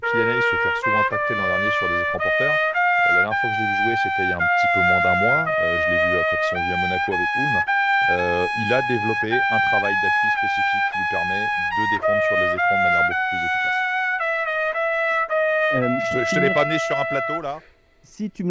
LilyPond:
\new Staff \with { instrumentName = "trumpet" } { \time 4/4 \tempo 4 = 110 ais'4. c''8 d''2 | dis''4 f''4 g''2 | f''2 dis''2 | g''4 gis''4 g''4 gis''4~ |
gis''4 g''4 gis''4 g''4 | gis''4. ais''8 dis''4 f''4 | fis''2 e''8 dis''8 e''4 | dis''4 e''2. | }